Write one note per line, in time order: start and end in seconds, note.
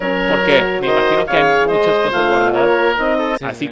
0.00 0.83 F#3
0.00 0.43 C#4
0.00 0.81 A#4
0.00 0.84 C#5
0.43 1.28 F#4
0.81 1.26 D#3
0.81 1.23 C5
0.81 1.26 D#5
1.26 1.70 C#3
1.26 2.10 G#4
1.26 1.67 C#5
1.26 1.68 F5
1.67 2.12 G#3
1.67 2.52 C5
1.67 2.10 D#5
2.10 2.53 A3
2.10 2.94 F4
2.10 2.53 F5
2.53 2.95 A#3
2.53 3.17 A#4
2.53 2.95 C#5
2.95 3.37 C4
2.95 3.37 D#4
2.95 3.37 D#5
3.18 3.37 A4